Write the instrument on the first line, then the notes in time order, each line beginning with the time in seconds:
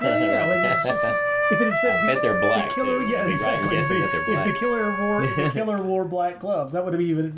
trumpet
0.00 E5
0.88 D5
1.70 E5
2.14 D5
2.58 C#5